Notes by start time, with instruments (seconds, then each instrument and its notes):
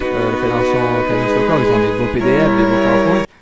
0.00 cello B3, viola D#4, violin F#4 B4
1.07 cello G#3, violin G#4
2.18 cello G3, viola E4, violin A#4 C#5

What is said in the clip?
Euh, la Fédération Canadian Soccer, ils ont des beaux PDF, des beaux PowerPoint.